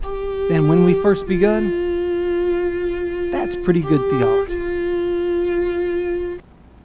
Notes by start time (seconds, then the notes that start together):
0.03 G4
1.26 F4
3.82 G4
4.47 F4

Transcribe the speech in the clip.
than when we first begun. That's pretty good theology.